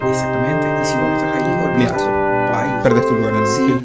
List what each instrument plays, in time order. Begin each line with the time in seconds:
0.00 tuba C3, trombone D#4, horn G4, trumpet C5
0.47 tuba D3
0.97 tuba D#3
1.43 tuba F3
1.90 tuba G3, trombone D4, trumpet B4
2.85 tuba A3, trombone C4, trumpet C5
3.36 horn F#4